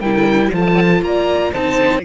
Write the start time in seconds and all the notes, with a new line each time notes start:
0.00 G3 E4 A#4 G5
0.52 F3 F4 A4 A5
1.01 A#3 D5 A#5
1.52 C4 D#4 C5 A5